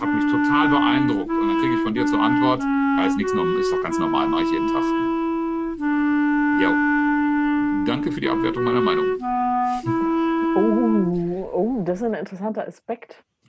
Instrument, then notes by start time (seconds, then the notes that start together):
clarinet
0.00 D4
1.25 E4
1.92 D4
2.55 C#4
3.19 F#4
3.87 E4
5.77 D4
8.21 E4
8.53 F#4
9.17 B3
9.83 E4